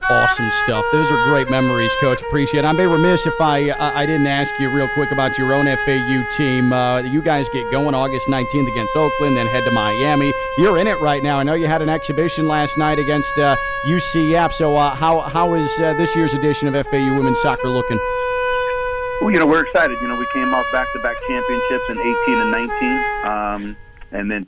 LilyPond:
\new Staff \with { instrumentName = "oboe" } { \time 4/4 \tempo 4 = 82 fis'8 gis'8 ais'4 c''4 ais'4~ | ais'4 gis'2.~ | gis'2 ais'4 c''4~ | c''1 |
cis''1~ | cis''4 a'2 gis'8 ais'8 | b'2. cis''4~ | cis''4 b'4 ais'4 gis'4 | }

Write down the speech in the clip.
awesome stuff. Those are great memories, Coach. Appreciate it. I'd be remiss if I I didn't ask you real quick about your own FAU team. Uh, you guys get going August 19th against Oakland, then head to Miami. You're in it right now. I know you had an exhibition last night against uh, UCF. So uh, how how is uh, this year's edition of FAU women's soccer looking? Well, you know, we're excited. You know, we came off back-to-back championships in 18 and 19, um, and then